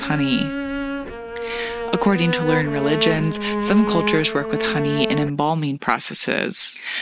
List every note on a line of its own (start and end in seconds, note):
0.00 1.05 C#4
1.09 2.13 A#3
2.13 2.65 B3
2.65 3.17 A3
3.18 4.21 G#3
4.21 5.26 A3